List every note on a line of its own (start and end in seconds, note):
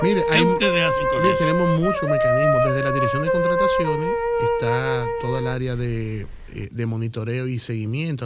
0.00 0.59 A#4
0.61 1.79 C5
1.81 1.94 D#5
1.94 2.07 C#5
2.07 2.66 D#5
2.66 3.25 C#5
3.25 3.83 C5
3.83 5.60 A#4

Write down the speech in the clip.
Mire, ¿Qué hay, ustedes hacen con mire, eso? tenemos muchos mecanismos. Desde la dirección de contrataciones está toda el área de, eh, de monitoreo y seguimiento